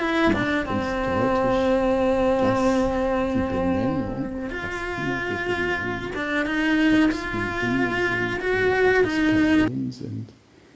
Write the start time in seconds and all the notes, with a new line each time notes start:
0.00 E4
0.33 D4
0.65 C4
4.50 F4
6.15 D4
6.45 D#4
7.11 F4
8.40 F#4
9.04 D#4